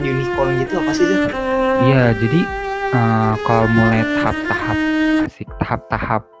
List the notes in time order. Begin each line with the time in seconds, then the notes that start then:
0.00 F4
0.67 D#4
0.97 D4
1.32 C4
2.00 G4
3.32 G#4
3.61 F4
3.95 D4
4.29 D#4
4.44 F4
4.59 D#4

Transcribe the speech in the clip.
unicorn gitu apa sih Z? Iya, jadi uh, kalau mulai tahap-tahap asik tahap-tahap